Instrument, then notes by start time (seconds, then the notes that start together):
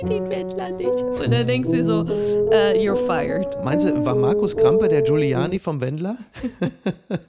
tuba
0.02 F#3
0.83 B3
1.25 B2
1.64 E3
2.08 G#3
2.46 A3
2.88 B3
3.27 C#4
3.69 D4
4.08 G#3
4.55 A3
5.33 F3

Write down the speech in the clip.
den Wendler nicht. Und dann denkst du so, uh, you're fired. Meinst du, war Markus Krampe der Giuliani vom Wendler?